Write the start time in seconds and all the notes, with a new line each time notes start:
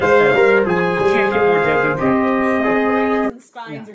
0.00 G#3 C5 F5
0.33 G3 A#4
0.65 F3 G#4 G#5
0.99 G3
1.31 G#3 F5
1.63 A#3
1.97 C4 G4 D#5
2.63 G#4